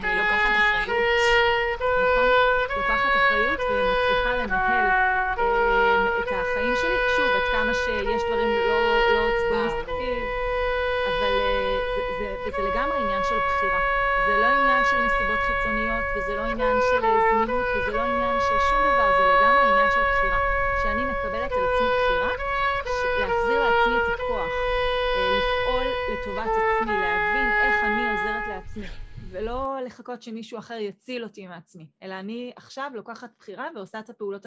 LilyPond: \new Staff \with { instrumentName = "oboe" } { \time 4/4 \tempo 4 = 67 gis'4 ais'4 b'4 cis''4 | b'4 fis'4 ais'4 b'4~ | b'4 ais'2 b'4~ | b'2 cis''2~ |
cis''2~ cis''8 b'8 a'8 b'8 | cis''1 | b'4 cis''8 b'8 ais'4 b'4~ | b'4. a'8 gis'2 | }